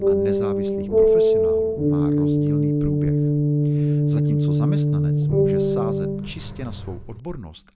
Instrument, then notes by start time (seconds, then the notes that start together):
tuba
0.00 G3
0.91 A3
1.77 D3
5.31 G3